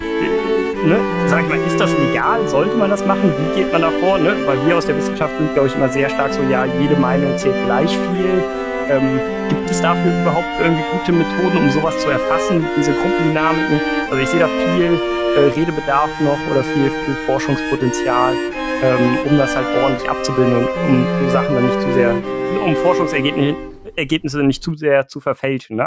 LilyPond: <<
  \new Staff \with { instrumentName = "violin" } { \time 4/4 \tempo 4 = 81 a'4 b'4 cis''4 d''4~ | d''2. e''4~ | e''4 d''2 e''4~ | e''4 f''2 g''4 |
dis''4 f''4 g''4 f''8 dis''8 | d''4 g''2~ g''8 gis''8 | ais''4 gis''4 g''8 f''8 dis''4 | d''2 c''2 | }
  \new Staff \with { instrumentName = "violin" } { \time 4/4 e'8 fis'8 g'2 fis'4 | g'1 | a'2 g'2 | a'2 ais'4 b'4 |
c''4 ais'2 c''4 | ais'1~ | ais'4 c''4 d''4 c''4~ | c''4 b'4 g'2 | }
  \new Staff \with { instrumentName = "viola" } { \time 4/4 cis'4 d'4 e'4 a4 | b8 c'8 d'8 c'8 d'8 b8 c'4~ | c'2 b4 c'4~ | c'2 d'2 |
dis'8 gis'8 f'4 dis'8 d'8 c'4 | f'4 dis'2. | f'4 dis'4 d'4 g'4 | gis'4 g'8 f'8 dis'2 | }
  \new Staff \with { instrumentName = "cello" } { \time 4/4 a4 g8 f8 e4 d4 | g8 a8 b8 a8 b8 g8 c'8 b8 | a8 g8 f4 g4 c'8 b8 | a8 g8 f4 ais4 g4 |
c'4 d'4 dis'4 a4 | ais4 dis2 dis'4 | d'4 c'4 b4 c'4 | f4 g4 c2 | }
>>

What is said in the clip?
Äh, ne, sag ich mal, ist das legal? Sollte man das machen? Wie geht man davor? Ne? Weil wir aus der Wissenschaft sind, glaube ich, immer sehr stark so, ja, jede Meinung zählt gleich viel. Ähm, Gibt es dafür überhaupt irgendwie gute Methoden, um sowas zu erfassen, diese Gruppendynamiken? Also ich sehe da viel äh, Redebedarf noch oder viel, viel Forschungspotenzial, ähm, um das halt ordentlich abzubilden und um so Sachen dann nicht zu sehr, um Forschungsergebnisse Ergebnisse nicht zu sehr zu verfälschen, ne?